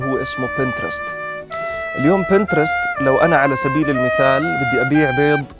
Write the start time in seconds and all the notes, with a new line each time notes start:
0.00 D5
1.50 E5
2.47 F5
2.95 D5
3.43 C5
3.81 D5
3.93 D#5
4.42 F5
4.93 G5